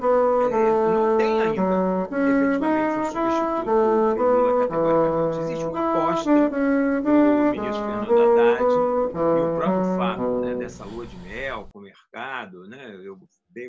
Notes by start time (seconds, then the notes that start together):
0.00 B3
0.50 A3
1.56 F#3
2.10 C#4
2.60 D#4
3.13 E4
3.65 A3
4.16 B3
4.69 E3
5.73 E4
6.24 D4
6.50 C#4
7.03 D4
7.55 G#3
8.07 A#3
8.56 B3
9.13 E3
9.64 F#3
10.14 B2